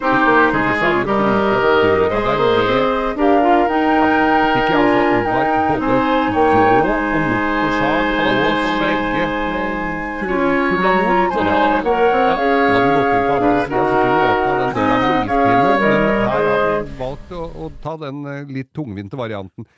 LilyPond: <<
  \new Staff \with { instrumentName = "flute" } { \time 4/4 \tempo 4 = 114 c''4. cis''8 dis''2~ | dis''2 f''4 g''4~ | g''4 gis''4 g''4 gis''4 | g''4 gis''2.~ |
gis''1~ | gis''8 ais''4 gis''4 fis''4 f''8~ | f''2 fis''2 | gis''8 fis''8 f''4 dis''2 | }
  \new Staff \with { instrumentName = "oboe" } { \time 4/4 g'4 gis'4 ais'2 | c''2 ais'2~ | ais'2. c''4 | cis''4 c''2.~ |
c''2.~ c''8 cis''8~ | cis''4. c''4 cis''4.~ | cis''4. b'8 ais'2 | dis''4 cis''2 c''4 | }
  \new Staff \with { instrumentName = "clarinet" } { \time 4/4 dis'4. f'8 g'2 | gis'2 g'8 f'8 dis'4~ | dis'4 f'4 dis'2~ | dis'1~ |
dis'2.~ dis'8 f'8~ | f'8 fis'8 f'8 dis'4 ais'4 gis'8~ | gis'2 fis'2 | dis'4 gis'4 ais'4 gis'4 | }
  \new Staff \with { instrumentName = "bassoon" } { \time 4/4 c'8 ais8 gis4 g4 dis4 | gis8 ais8 c'4 d'4 dis'4~ | dis'4 d'4 dis'4 c'4 | ais4 gis2.~ |
gis2.~ gis8 cis'8~ | cis'8 fis4 gis4 ais8 c'8 cis'8~ | cis'4. d'8 dis'2 | c'4 cis'4 g4 gis4 | }
>>